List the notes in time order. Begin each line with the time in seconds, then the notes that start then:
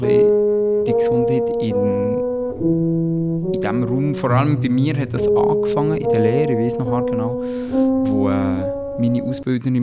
0.01 G#3
0.86 A#3
1.69 B3
2.59 E3
3.42 F#3
4.27 B2
5.16 G#3
6.02 A#3
6.85 B3
7.71 C4
8.56 C#4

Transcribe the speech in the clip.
bisschen die Gesundheit in in diesem Raum, vor allem bei mir hat das angefangen, in der Lehre, ich weiß noch genau, wo äh, meine Ausbilderin,